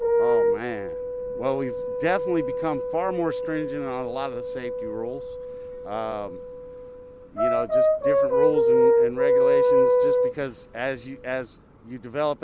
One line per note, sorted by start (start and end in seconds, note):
0.00 0.60 A#4
0.60 7.35 B4
7.36 7.66 E5
7.69 7.99 D#5
8.01 8.29 C#5
8.29 8.53 B4
8.53 9.13 A#4
9.16 10.36 B4